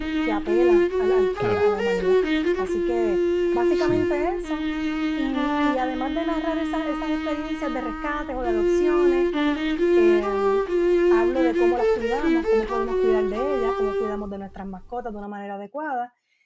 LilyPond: \new Staff \with { instrumentName = "viola" } { \time 4/4 \tempo 4 = 135 dis'4 f'4 fis'4 gis'4 | ais'8 fis'8 dis'8 f'16 fis'16 f'2~ | f'2 dis'2 | d'4 dis'2.~ |
dis'2. f'4~ | f'4 d'8 dis'8 f'4 g'4 | f'4. e'8 f'8 a'8 ais'8 e'8 | a'8 g'8 fis'4 g'2 | }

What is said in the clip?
que apela al- al- Claro. a, la, a la humanidad. Así que básicamente eso. Y, y además de narrar esas, esas experiencias de rescates o de adopciones, eh, hablo de cómo las cuidamos, cómo podemos cuidar de ellas, cómo cuidamos de nuestras mascotas de una manera adecuada.